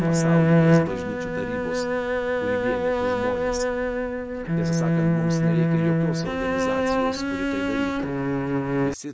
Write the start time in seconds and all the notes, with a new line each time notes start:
0.00 E3
0.86 B3
4.47 E3
6.25 C4
7.15 C#4
8.03 C#3